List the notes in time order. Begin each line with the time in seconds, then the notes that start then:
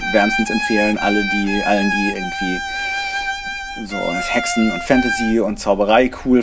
0.00 G5
0.45 G#5
0.96 G5
1.46 G#5
2.15 G5
3.90 F5
4.88 G5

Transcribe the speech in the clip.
wärmstens empfehlen, alle die, allen, die irgendwie so Hexen und Fantasy und Zauberei cool